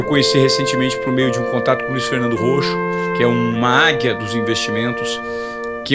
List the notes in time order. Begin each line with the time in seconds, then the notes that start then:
0.00 A3 F4 C5
1.19 A#3 D5
1.80 A#4
2.35 F3 A4 C5
3.52 A#3 A#4 D5